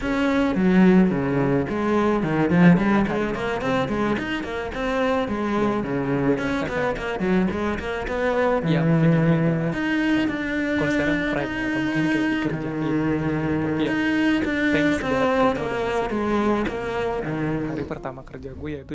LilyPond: \new Staff \with { instrumentName = "cello" } { \time 4/4 \tempo 4 = 108 cis'4 fis4 cis4 gis4 | dis8 f8 g8 gis8 ais8 c'8 gis8 dis'8 | ais8 c'4 gis4 cis4 cis'8 | b8 ais8 fis8 gis8 ais8 b4 e8~ |
e4. dis'4 d'4.~ | d'8 dis'2 dis4.~ | dis4 dis'4 d'4 c'4 | ais4 gis4 ais4 dis4 | }